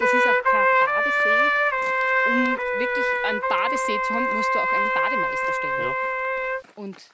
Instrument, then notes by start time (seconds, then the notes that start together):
trumpet
0.00 B4
0.44 C5
0.86 D5
1.71 C5
2.57 B4
3.41 C5